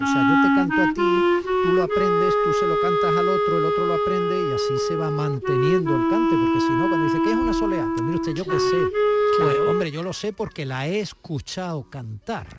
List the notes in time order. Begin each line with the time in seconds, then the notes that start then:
0.00 C#4
0.68 D#4
0.95 F4
1.43 F#4
1.86 G#4
5.41 F#4
5.82 E4
8.46 F#4
8.90 G#4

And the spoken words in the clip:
O sea, yo te canto a ti, tú lo aprendes, tú se lo cantas al otro, el otro lo aprende y así se va manteniendo el cante, porque si no, cuando dice, ¿qué es una soleá? Pues mire usted, yo qué Claro. Pues Claro. hombre, yo lo sé porque la he escuchado cantar.